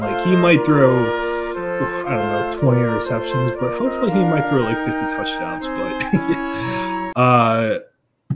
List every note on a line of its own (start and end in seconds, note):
0.00 0.52 A3
0.00 4.61 F4
0.00 0.52 C5
0.00 0.25 F5
0.27 0.52 D#5
0.53 1.55 A#3
0.53 1.54 A#4
0.53 1.54 D5
1.54 2.06 F3
1.54 2.05 A4
1.54 2.04 C5
2.04 2.59 A3
2.04 2.56 C5
2.04 2.55 F5
2.57 3.05 A#3
2.57 3.08 A#4
2.57 3.04 D5
3.04 3.56 A3
3.04 3.54 C5
3.04 3.57 C5
3.54 3.83 A#3
3.54 5.59 A#4
3.54 3.79 D5
3.83 4.08 C4
3.83 4.07 D#5
4.07 4.59 D4
4.07 4.58 F5
4.59 5.60 D#4
4.59 6.11 D#4
4.59 5.62 G5
5.59 6.11 C4
5.59 6.10 C5
5.59 6.61 G#5
6.11 6.62 C#4
6.11 7.13 E4
6.11 7.13 C#5
6.61 7.13 F#3
6.61 7.12 A#5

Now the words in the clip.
Like he might throw, I don't know, 20 interceptions, but hopefully he might throw like 50 touchdowns. But uh